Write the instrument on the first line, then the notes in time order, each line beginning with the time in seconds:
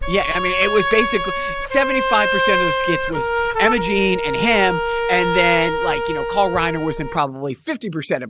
oboe
0.01 C#5
1.70 C5
3.12 A#4
3.54 A4
3.75 A#4